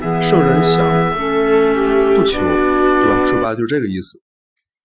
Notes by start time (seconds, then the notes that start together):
0.00 E3 B3 G#4 E5
1.12 A3 C#4 A4
1.75 G4
2.31 B3 D4 F#4 D5